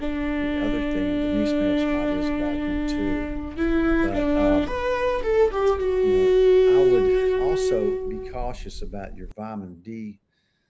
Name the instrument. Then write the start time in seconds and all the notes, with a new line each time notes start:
viola
0.00 D4
3.56 E4
4.12 D4
4.67 B4
5.23 A4
5.51 G4
5.79 F#4